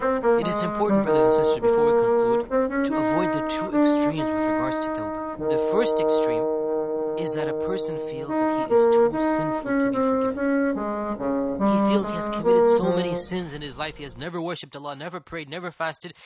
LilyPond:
\new Staff \with { instrumentName = "bassoon" } { \time 4/4 \tempo 4 = 145 c'8 ais8 gis4 g8 dis4~ dis16 g16 | ais2 c'8 cis'8 dis'4~ | dis'4 d'4 dis'2~ | dis'4 dis2.~ |
dis1 | dis'4 ais4 dis'4~ dis'16 cis'8. | c'4 cis'4 gis4 cis4 | g4 gis4 ais4 f4 | }